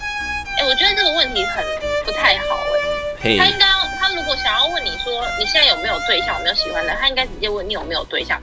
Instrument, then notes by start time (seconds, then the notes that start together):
violin
0.00 G#5
0.44 G5
1.35 F5
1.56 D#5
1.81 D5
2.05 D#5
2.25 D5
3.20 G5
5.21 F5
5.43 G5
5.54 G#5
5.65 F5
6.57 D#5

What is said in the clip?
哎，我觉得这个问题很不太好，哎。他应该，他如果想要问你说你现在有没有对象，有没有喜欢的，他应该直接问你有没有对象。